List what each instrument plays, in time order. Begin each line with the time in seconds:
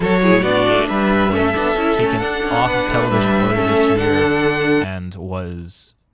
0.00 cello F#3, viola F#4, violin A4 C#5
0.22 viola E4, violin G#4
0.42 cello B3, viola D4, violin F#4 D5
0.69 cello A3
0.88 cello G3, violin B4 E5
1.30 cello A3, viola C#4, violin A4
1.54 cello B3, viola D4
1.75 cello C#4, viola E4
1.99 cello A3, viola C#4
2.18 cello D4, viola D4, violin F#5
2.44 cello C#4
2.64 cello B3, violin B4
2.87 cello A3
3.09 cello G3, violin E5
3.50 cello A3, viola C#4, violin A4
3.96 cello D3, viola D4, violin F#5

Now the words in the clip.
He was taken off of television earlier this year, and was